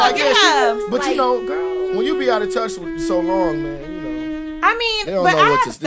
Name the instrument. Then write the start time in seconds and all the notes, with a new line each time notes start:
viola
0.00 G#4
0.91 F#4
2.82 E4
3.81 D#4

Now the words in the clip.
Like, yeah, she- Yeah. But you know, girl. When you be out of touch with so long, man, you know. I mean, but I have to do.